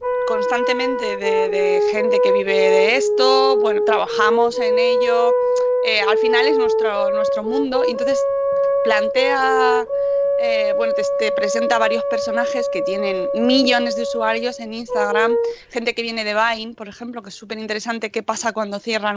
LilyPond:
\new Staff \with { instrumentName = "horn" } { \time 4/4 \tempo 4 = 123 b'2~ b'8 a'8 gis'4 | b'4 a'4 gis'2~ | gis'16 ais'4 b'2~ b'8.~ | b'16 a'2 cis''4 a'8 b'16~ |
b'16 cis''2~ cis''8 b'8 a'8.~ | a'16 cis''2.~ cis''8.~ | cis''1~ | cis''2~ cis''8 b'8 ais'4 | }